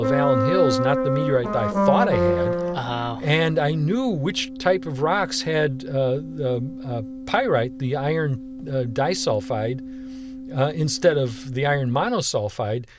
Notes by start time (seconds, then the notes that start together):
0.00 C4
1.43 G#3
1.73 G3
2.08 F3
2.77 C4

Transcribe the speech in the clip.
of Allan Hills, not the meteorite I thought I had. Oh, And I knew which type of rocks had uh, the uh, pyrite, the iron uh, disulfide, uh, instead of the iron monosulfide,